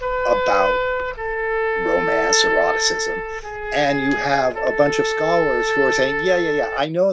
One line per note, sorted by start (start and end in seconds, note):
0.00 1.13 B4
1.17 3.42 A4
3.42 4.54 G#4
4.54 6.80 A4